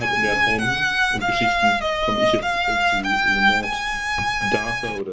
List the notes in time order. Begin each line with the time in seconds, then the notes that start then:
0.00 G#5
0.58 F#5
1.20 F5
1.80 D#5
2.42 F5
3.03 G5
3.62 G#5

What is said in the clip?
habe in der Form und Geschichten, komme ich jetzt äh, zu Le Mort d'Arthur oder